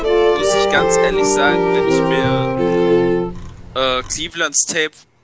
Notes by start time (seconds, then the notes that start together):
0.00 A3 F4 A4 D5
0.38 G3 G4 A#4
0.75 F3 A4 C5
1.10 G3 D4 G4 A#4
1.46 F3
1.83 E3 C4
2.23 C3
2.57 F3 F4 A4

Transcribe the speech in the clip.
muss ich ganz ehrlich sagen, wenn ich mir äh, Clevelands Tape